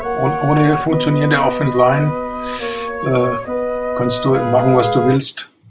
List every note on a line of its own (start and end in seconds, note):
0.00 0.87 A#3
0.00 4.30 F#4
0.00 0.86 C#5
0.00 0.88 F#5
0.88 2.59 B3
0.88 2.60 B4
0.88 2.60 D#5
2.59 3.45 A#3
2.59 3.46 C#5
2.59 3.45 C#5
3.45 4.30 B3
3.45 5.17 B4
3.45 4.30 D#5
4.30 5.15 G#3
4.30 5.16 G#4
4.30 5.16 F5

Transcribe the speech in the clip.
Ohne, ohne funktionierende Offensive Line äh, kannst du machen, was du willst.